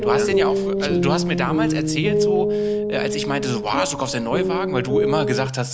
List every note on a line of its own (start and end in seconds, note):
0.00 0.29 G#3
0.30 0.87 G3
0.88 1.46 F3
1.46 2.03 D#3
2.03 3.73 G#3
3.73 4.30 C#4
4.30 4.87 F#3
4.87 5.45 G#3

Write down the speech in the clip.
Du hast ja? den ja auch, also du hast mir damals erzählt so, äh, als ich meinte so, wow, du kaufst einen Neuwagen, weil du immer gesagt hast